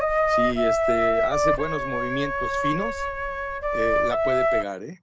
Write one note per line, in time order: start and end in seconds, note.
0.00 0.51 D#5
0.55 1.30 E5
1.30 1.56 D5
1.58 3.62 C#5
3.62 4.11 D5
4.11 4.62 E5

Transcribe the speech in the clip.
si este, hace buenos movimientos finos, eh, la puede pegar, ¿eh?